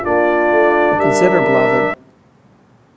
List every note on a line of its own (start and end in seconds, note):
0.00 1.94 D4
0.00 0.95 F4
0.00 0.99 D5
0.06 0.50 A#3
0.50 0.97 A3
0.97 1.92 G3
0.97 1.92 A#4
0.97 1.94 E5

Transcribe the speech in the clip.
But consider, beloved,